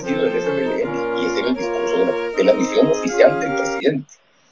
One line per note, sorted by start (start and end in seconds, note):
0.00 0.76 F3
0.00 0.40 C4
0.00 0.79 A4
0.00 0.79 C5
0.40 0.59 C#4
0.61 0.80 D#4
0.79 1.55 A#2
0.79 1.56 C#4
0.79 1.54 F4
0.79 1.54 A#4
1.54 2.31 A#3
1.54 2.32 F4
1.54 2.68 A#4
1.54 2.30 C#5
2.32 3.09 C4
2.32 3.07 D#4
2.32 3.07 D#5
2.69 3.45 G#4
3.07 3.80 C#4
3.07 3.45 F4
3.07 3.80 F5
3.45 3.80 G4
3.45 3.80 A#4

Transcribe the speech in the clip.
sido el FMLN, y ese era el discurso de la, de la, misión oficial del presidente.